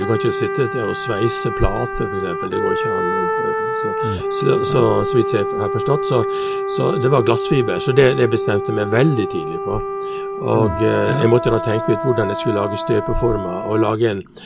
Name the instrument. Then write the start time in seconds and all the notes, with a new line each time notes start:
trombone
0.00 G4
2.50 A4
4.19 G4
10.61 E4